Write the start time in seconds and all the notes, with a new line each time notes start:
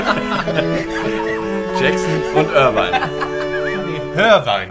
0.00 G#3 B3 B4 E5
0.41 E3 E4 G#4 D5
0.84 A3 A4 C#5
1.43 G3
1.64 F#3 F#4
2.03 A3
2.43 G4
2.67 E4
2.84 D3 D5
2.90 F#4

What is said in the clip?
Jackson und Irvine. Nee, Hörwein.